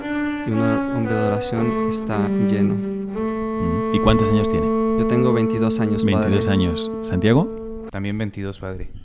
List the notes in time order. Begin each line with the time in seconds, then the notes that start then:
0.00 D4
0.51 C#4
1.04 B3
1.58 A3
2.11 G3
3.14 A3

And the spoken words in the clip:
y un hombre de oración está lleno. ¿Y cuántos años tiene? Yo tengo 22 años, 22 padre. años. ¿Santiago? También 22, padre.